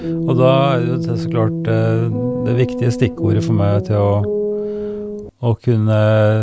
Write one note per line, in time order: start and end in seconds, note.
0.00 2.11 E3
2.11 3.16 B3
3.16 3.68 E3
3.68 4.19 F#3
4.19 5.24 G#3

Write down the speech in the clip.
og da er det så klart det viktige stikkordet for meg til å, å kunne